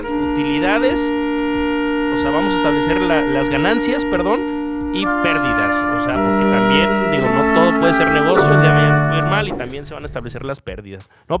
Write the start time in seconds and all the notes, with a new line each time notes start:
0.00 A#3 D4 A#4 F5
5.01 F4 D5
6.12 G3 A#4 E5
7.22 A3 C#4 A4
7.81 G4
8.33 D3 A3 F#4 D5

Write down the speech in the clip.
utilidades, o sea, vamos a establecer la- las ganancias, perdón, y pérdidas, o sea, porque también, digo, no todo puede ser negocio, el día de mañana nos puede ir mal y también se van a establecer las pérdidas, ¿no?